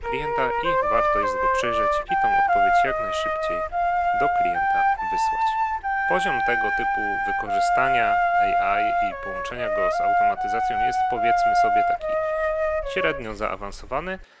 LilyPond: \new Staff \with { instrumentName = "flute" } { \time 4/4 \tempo 4 = 145 ais'4. c''8 d''4 c''4 | d''4 g''4 f''4 dis''4~ | dis''4 f''2 g''4 | a''2 g''2~ |
g''2 f''2~ | f''2 cis''4 dis''4 | f''4 fis''2 f''4~ | f''4 dis''2 cis''4 | }